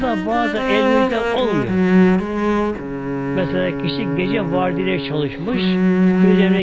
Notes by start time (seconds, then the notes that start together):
0.00 D#4
0.31 D4
0.56 C4
1.11 A#3
1.39 G#3
1.67 F#3
2.19 G#3
2.78 C#3
5.52 F#3